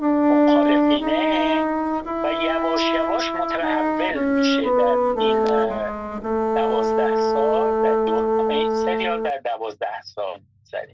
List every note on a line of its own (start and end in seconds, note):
0.00 1.00 D4
1.00 2.03 D#4
2.05 3.60 E4
3.61 4.12 D#4
4.13 4.63 C#4
4.63 5.14 B3
5.14 5.66 A3
5.68 6.20 G#3
6.23 9.30 A3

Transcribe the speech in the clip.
مخالفینه و یواش یواش متحول میشه در این دوازده سال در دور سریال در دوازده سال